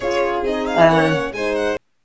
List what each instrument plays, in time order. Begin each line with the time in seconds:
0.00 tuba C#4, horn F4, violin G#4 C#5
0.42 tuba C4, horn D#4, violin D#5
0.66 violin F5
0.88 tuba A#3, horn C#4, violin C#5 F#5
1.32 tuba G#3, horn D#4, violin C5 G#5
1.55 violin F#5